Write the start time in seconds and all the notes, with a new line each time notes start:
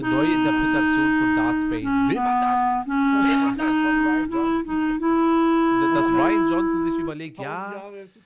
0.00 D#4
1.81 C#4
2.13 B3
2.85 C#4
3.56 D#4
4.28 E4
4.64 D#4
4.99 E4